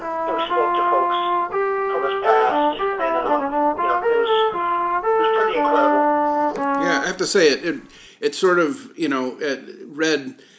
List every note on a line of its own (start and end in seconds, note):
0.00 0.49 E4
0.49 1.50 F4
1.51 2.24 G4
2.24 2.49 A4
2.50 2.75 D4
2.78 2.98 G4
2.98 3.24 E4
3.27 3.38 D4
3.38 3.50 C#4
3.50 3.75 D4
3.77 4.02 F4
4.02 4.27 A#4
4.27 4.52 A4
4.53 5.03 F4
5.03 5.53 A4
5.53 6.54 D4
6.55 7.06 C#4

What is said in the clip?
you know, we spoke to folks from his past, and um, you know, it was it was pretty incredible. Yeah, I have to say it. It, it sort of you know it read.